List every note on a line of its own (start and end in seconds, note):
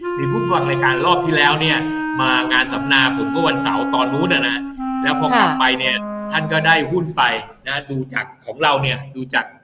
0.00 1.57 F4
1.57 2.63 D#4
2.63 4.74 C#4
4.74 5.78 C4
5.78 6.83 G#3